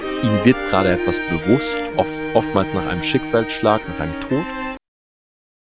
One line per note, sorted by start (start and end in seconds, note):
0.00 0.51 C4
0.00 0.26 D#4
0.00 0.22 G4
0.00 0.48 D#5
0.22 0.50 G#4
0.22 0.46 C5
0.49 0.96 D4
0.49 0.74 G4
0.49 4.28 A#4
0.49 0.97 F5
0.75 1.22 F4
0.96 1.43 D#4
0.96 1.42 G5
1.22 1.69 D#4
1.42 1.90 A#3
1.42 1.89 F5
1.69 1.92 D4
1.92 3.35 D#3
1.92 4.77 D#4
1.92 4.28 G5
3.35 3.83 D#4
3.83 4.31 C#4
4.28 4.77 C4
4.28 4.75 C5
4.28 4.76 A5